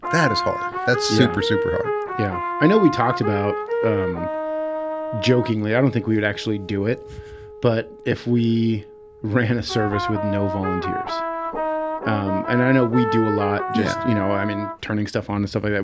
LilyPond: \new Staff \with { instrumentName = "trombone" } { \time 4/4 \tempo 4 = 130 f'4. fis'8 gis'4 ais'4 | gis'8 fis'8 f'2 gis'4 | ais'4 dis'2. | gis'1~ |
gis'1~ | gis'4 fis'8 f'8 dis'4 gis'8 fis'8 | e'4 dis'4 cis'8 dis'8 e'4 | a'4 gis'8 fis'8 e'2 | }